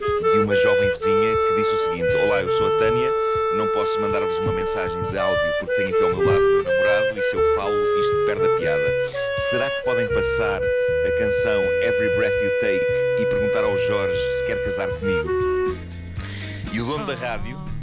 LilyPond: \new Staff \with { instrumentName = "clarinet" } { \time 4/4 \tempo 4 = 122 gis'8 a'8 b'4 a'2 | b'4 a'2.~ | a'2~ a'8 d''4 b'8 | a'8 g'4 c''4 b'8 a'8 gis'8~ |
gis'4 a'8 b'4 cis''4. | b'8 ais'4 b'2~ b'8~ | b'1~ | b'2~ b'8 ais'8 fis'4 | }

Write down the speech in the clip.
de uma jovem vizinha que disse o seguinte: Olá, eu sou a Tânia, não posso mandar-vos uma mensagem de áudio porque tenho aqui ao meu lado o meu namorado e se eu falo isto perde a piada. Será que podem passar a canção Every Breath You Take e perguntar ao Jorge se quer casar comigo? E o dono da rádio